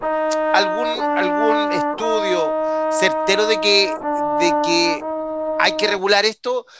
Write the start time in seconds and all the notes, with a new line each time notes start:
0.01 D#4
0.97 D4
2.00 D#4
4.02 D4
4.99 D#4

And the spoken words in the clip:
algún, algún estudio certero de que, de que hay que regular esto?